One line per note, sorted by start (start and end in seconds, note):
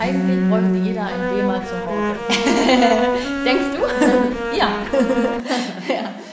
0.02 1.08 F#3
1.08 1.62 B3
1.62 1.88 A#3
1.88 2.15 G#3
2.15 2.69 A#3
2.69 3.23 B3
3.23 3.77 C#4
3.80 4.32 B3
4.32 4.59 A#3
4.59 4.86 G#3
4.87 5.40 A#3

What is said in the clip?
Eigentlich bräuchte jeder ein BEMA zu Hause. Denkst du? ja. ja.